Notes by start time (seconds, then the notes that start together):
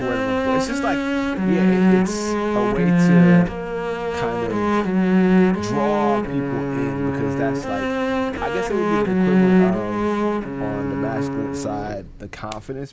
0.00 C4
0.67 C#4
1.37 F#3
2.06 G#3
2.76 F3
3.47 A#3
4.50 G#3
4.84 F#3
5.54 G#3
6.25 C#3
7.63 C4
8.36 A#3
8.70 G#3
9.05 F#3
9.73 G#3
10.44 C#3